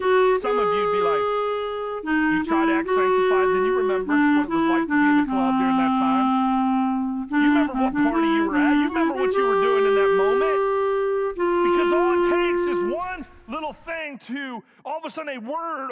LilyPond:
\new Staff \with { instrumentName = "clarinet" } { \time 4/4 \tempo 4 = 148 fis'4 gis'2.~ | gis'4 dis'4 e'4 fis'4~ | fis'2 d'4 e'4 | d'4 c'2.~ |
c'2 d'4 c'8 d'8 | e'4 d'4 e'8 fis'8 g'4~ | g'1 | f'1 | }